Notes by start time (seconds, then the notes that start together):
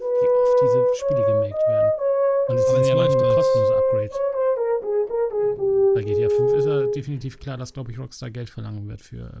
0.00 B4
0.98 C#5
1.50 D#5
1.98 C#5
2.47 C5
4.10 C#5
4.33 C5
4.57 A#4
4.82 G#4
5.10 A#4
5.31 G#4
5.58 G4
6.03 G#4